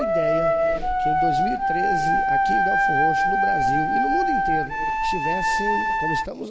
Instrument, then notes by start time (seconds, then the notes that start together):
flute
0.00 E5
0.79 F#5
1.57 G5
4.68 A5